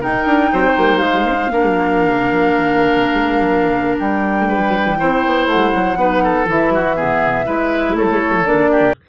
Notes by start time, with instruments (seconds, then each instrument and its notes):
0.00 clarinet D#4, bassoon D#4, oboe A#4, flute G5
0.26 bassoon D4
0.52 bassoon C4, oboe C5
0.77 bassoon A#3
0.98 bassoon G#3, flute F5
1.51 bassoon A#3, clarinet D4, oboe A#4
3.99 bassoon G3, flute G5
4.48 oboe B4
4.97 bassoon C4, clarinet E4, oboe C5
5.25 bassoon B3
5.46 bassoon A3, flute F#5
5.74 bassoon F#3
5.95 bassoon B3, clarinet D#4, oboe B4
6.23 oboe A4
6.47 bassoon E3, clarinet E4, flute E5
6.74 oboe F#4
6.95 clarinet B3, oboe G#4
7.45 bassoon G#3, clarinet E4, oboe B4
7.95 bassoon A3, oboe A4, flute C#5
8.44 bassoon A#3, clarinet D4, flute D5
8.70 oboe G4